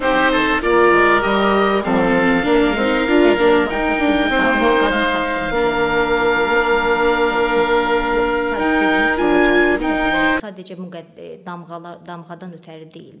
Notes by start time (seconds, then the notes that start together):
0.00 C4 D#4 G4 C5
0.31 A4
0.61 A#3 F4 A#4 D5
0.91 G#3
1.20 G3 G4 D#5
1.84 F3 C4 A4 F5
2.43 A#3 D4 A#4
2.76 C4 D#4
3.07 D4 F4
3.37 A#3 D4
3.69 D#4 G5
3.99 D4
4.29 C4 C5
4.59 A#3
4.88 G#3 F5
5.49 A#3 D4 A#4
8.58 D#4 G5
9.16 D4 F4 G#5
9.80 D#4 G5
10.12 C5